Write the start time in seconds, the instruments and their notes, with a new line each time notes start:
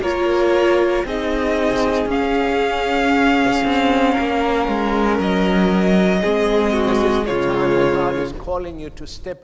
0.00 cello A#3, viola F4, violin A#4 C#5
1.04 cello C4, viola D#4, violin G#4 D#5
2.05 cello C#4, viola C#4, violin F5
3.64 cello C4
4.12 cello A#3, violin A#4
4.67 cello G#3
5.19 cello F#3, violin D#5
6.21 cello G#3, viola C4, violin G#4
6.72 violin F#4
7.24 cello C#3, viola G#3, violin F4 C#5